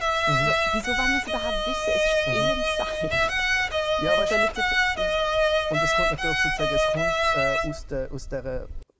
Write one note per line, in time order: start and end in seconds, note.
0.00 0.82 E5
0.83 1.24 F#5
1.27 3.10 D#5
3.10 3.28 E5
3.28 3.69 F#5
3.71 4.29 D#5
4.29 4.50 E5
4.55 4.96 F#5
4.96 5.73 D#5
5.73 6.14 E5
6.18 6.58 F#5
6.58 6.96 D#5
6.96 7.79 E5